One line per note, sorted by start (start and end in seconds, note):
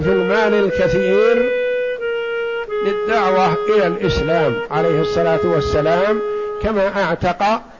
0.00 0.67 A#4
0.67 1.98 B4
1.98 2.66 A#4
2.67 3.99 G#4
3.99 4.67 A#4
4.70 6.73 G#4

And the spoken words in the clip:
في المال الكثير للدعوة إلى الإسلام عليه الصلاة والسلام كما أعتق